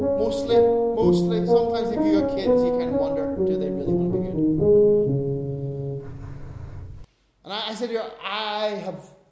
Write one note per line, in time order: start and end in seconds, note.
0.00 0.48 C#4
0.51 0.99 A#3
1.01 1.47 F3
1.47 1.95 A#3
1.95 2.18 D#4
2.18 2.42 C#4
2.45 2.90 B3
2.90 3.36 C#4
3.36 3.84 F#3
3.86 4.10 F3
4.11 4.33 F#3
4.33 4.57 D#3
4.59 5.06 G#3
5.06 6.02 C#3